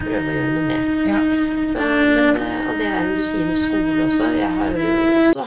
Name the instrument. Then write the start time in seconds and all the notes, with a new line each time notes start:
cello
0.00 D#4
1.77 D4
2.37 D#4
4.75 E4